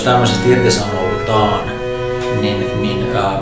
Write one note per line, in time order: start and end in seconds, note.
0.00 0.80 F#3
0.00 0.81 C#4
0.00 0.82 A#4
0.00 0.82 F#5
0.80 1.21 G#3
0.80 1.63 G#4
0.80 3.24 B4
0.80 1.63 E5
1.21 1.62 A#3
1.63 2.44 B3
1.63 3.24 F#4
1.63 3.24 D#5
2.45 3.24 B2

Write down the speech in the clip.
tämmöisestä irtisanoudutaan, niin, niin ää,